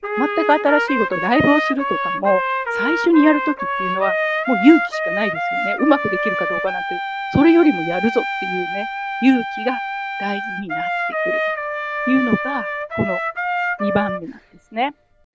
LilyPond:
\new Staff \with { instrumentName = "trumpet" } { \time 4/4 \tempo 4 = 135 gis'4. ais'8 c''8 cis''8 dis''4 | cis''4 c''4 ais'4 c''4 | cis''4 dis''4 f''4 dis''4 | f''4 d''2 g''4~ |
g''1~ | g''1 | f''4 dis''4 d''2~ | d''4 e''4 f''4 d''4 | }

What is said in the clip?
全く新しいこと、ライブをするとかも、最初にやるときっていうのは、もう勇気しかないですよね。うまくできるかどうかなんて、それよりもやるぞっていうね、勇気が大事になってくるというのが、この 2番目なんですね。